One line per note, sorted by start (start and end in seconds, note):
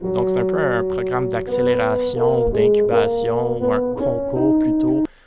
0.02 1.46 F#3
1.46 2.15 B3
2.15 2.51 A#3
2.53 2.89 G#3
2.91 3.60 A#3
3.60 3.96 B3
3.98 4.34 C#4
4.35 5.05 D#4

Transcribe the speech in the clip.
Donc, c'est un peu un programme d'accélération ou d'incubation ou un concours plutôt